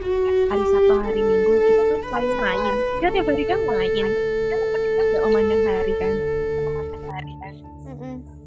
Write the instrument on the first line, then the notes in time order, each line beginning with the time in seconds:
viola
0.00 F#4
0.50 G4
1.04 A4
2.02 B4
3.06 A4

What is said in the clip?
hari Sabtu hari Minggu kita tuh selalu main. kita tiap hari kan main. Nggak memandang hari kan. Mm-mm.